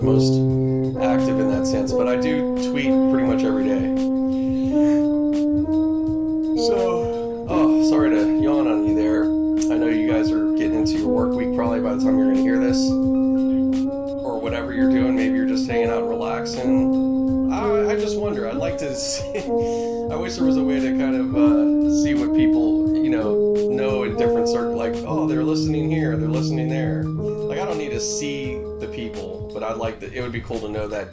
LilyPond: \new Staff \with { instrumentName = "tuba" } { \time 4/4 \tempo 4 = 64 c4 c'4 b4 c'4~ | c'4 d'4 dis'4 ais4 | dis'2.~ dis'8. b16~ | b8. c'2 cis'4 c'16~ |
c'8. ais4 c'4 gis4 cis'16~ | cis'8. ais4 c'4 d'4 dis'16~ | dis'8. gis4 ais4 dis4~ dis16~ | dis4 gis2. | }